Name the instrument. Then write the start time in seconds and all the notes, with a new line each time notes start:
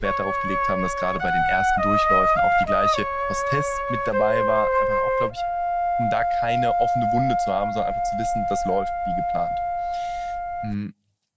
flute
0.03 C#5
1.19 F#5
1.77 D#5
2.36 F5
2.66 D#5
2.94 C#5
4.11 C5
5.29 F5